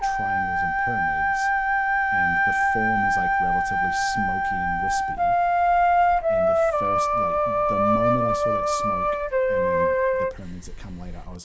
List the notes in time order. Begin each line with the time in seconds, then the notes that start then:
0.00 G5
5.17 F5
6.21 E5
6.71 D5
9.31 C5